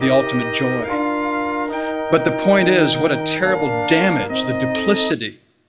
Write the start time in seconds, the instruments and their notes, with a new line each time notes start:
0.00 tuba D#4, trombone G4, horn A#4, trumpet D#5
0.84 tuba D4, trombone F4, trumpet F5
1.69 trombone D#4, tuba D#4, trumpet G5
2.57 tuba D#3
3.41 tuba A#3, trombone D4, trumpet F5
4.28 tuba C4, trombone D#4, trumpet D#5
4.72 horn A4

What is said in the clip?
the ultimate joy. But the point is, what a terrible damage the duplicity